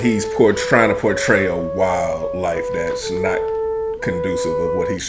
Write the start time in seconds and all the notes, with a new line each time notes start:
0.00 A4
0.51 B4
1.02 C#5
2.50 B4
3.00 A4
3.99 B4